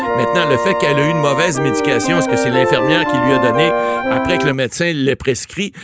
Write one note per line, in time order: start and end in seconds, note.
0.00 1.53 A#3
0.00 1.50 F4
0.00 1.53 A#5
0.06 1.55 D5
1.54 1.76 D#4
1.54 2.04 G4
1.54 2.02 A#4
1.54 2.53 G5
1.76 2.01 D4
2.02 2.52 C4
2.02 2.27 C5
2.02 2.27 D#5
2.27 2.51 A#4
2.27 2.52 D5
2.51 2.76 F4
2.51 2.76 A4
2.51 3.02 C5
2.51 3.53 A5
2.76 3.01 D#4
2.76 3.02 G4
3.01 3.26 D4
3.01 4.05 F4
3.01 4.03 D5
3.29 3.52 C4
3.52 4.02 A#3
3.52 4.53 G5
4.03 4.53 C4
4.03 4.54 E4
4.03 4.27 C5
4.27 4.52 G4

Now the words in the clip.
Maintenant, le fait qu'elle a eu une mauvaise médication, est-ce que c'est l'infirmière qui lui a donné après que le médecin l'ait prescrit?